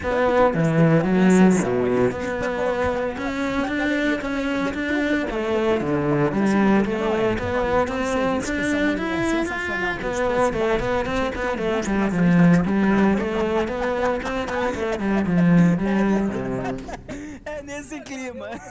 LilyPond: \new Staff \with { instrumentName = "cello" } { \time 4/4 \tempo 4 = 114 b4 e4 fis4 b,4 | b2 cis'4 d'4 | cis'4 d'4 a4 d4 | g4 a4 b4 c'4 |
d'4 e'4 f'4 b4 | a8 b8 c'8 b8 a8 g8 f4 | g4 a4 b4 c'8 b8 | a8 g8 f4 g4 c4 | }